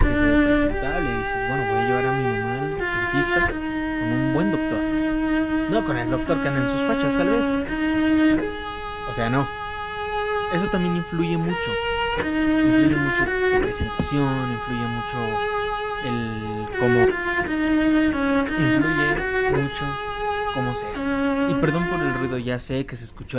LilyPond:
\new Staff \with { instrumentName = "cello" } { \time 4/4 \tempo 4 = 86 d'4 g'2. | f'4 dis'2.~ | dis'4 cis'2 dis'4 | gis'1~ |
gis'8 ais'4 dis'4 f'8 fis'8 gis'8~ | gis'1 | fis'8 f'8 dis'4 cis'8 dis'8 f'8 fis'8 | gis'2 cis'4 f'4 | }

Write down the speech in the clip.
que se ve presentable y dices, bueno, voy a llevar a mi mamá al dentista con un buen doctor no con el doctor que anda en sus fachas, tal vez. O sea, no. Eso también influye mucho. Influye mucho tu presentación, influye mucho el cómo... Influye mucho cómo seas. Y perdón por el ruido, ya sé que se escuchó